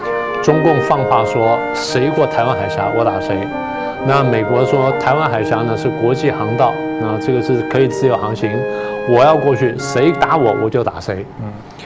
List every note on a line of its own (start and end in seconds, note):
0.00 0.47 A#3
0.00 0.47 F4
0.00 0.24 A#4
0.00 0.46 D5
0.26 0.48 G#4
0.46 0.70 C4
0.46 1.42 D#4
0.46 0.93 G4
0.46 0.92 D#5
0.72 0.95 A#3
0.93 1.42 G#3
0.93 1.39 C5
0.93 1.88 F5
1.40 1.88 A#3
1.40 1.86 D4
1.40 3.49 A#4
1.86 2.81 D#3
1.86 3.49 D#4
1.86 2.79 G5
2.79 3.27 D#4
2.79 3.02 F5
3.07 4.41 G5
3.27 3.50 D4
3.49 3.74 C4
3.49 3.95 D4
3.49 3.95 D5
3.74 3.97 B3
3.95 4.19 C4
3.95 4.88 D#4
3.95 4.41 G4
4.19 4.42 A#3
4.41 4.87 G#3
4.41 4.90 C5
4.41 5.34 F5
4.87 5.34 A#3
4.87 5.38 D4
4.87 8.39 A#4
5.35 6.74 D#3
5.35 9.78 D#4
5.35 7.88 G5
6.74 7.90 D#4
7.88 8.38 G3
7.88 8.35 A#5
8.39 9.78 G#3
8.39 9.77 C5
8.39 9.77 G#5
9.77 10.71 C#3
9.77 10.71 C#4
9.77 10.70 G#4
9.77 10.70 F5